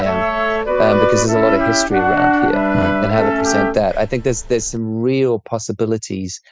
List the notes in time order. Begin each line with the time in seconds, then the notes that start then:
0.00 A3 A4 C#5 E5
0.64 B3 F#4 B4 D5
1.26 C#4 E4 A4 E5
1.58 G4
1.88 D4 F#4 F#5
2.51 G3 B4 E5
3.12 A3 C#4 A4
3.43 G4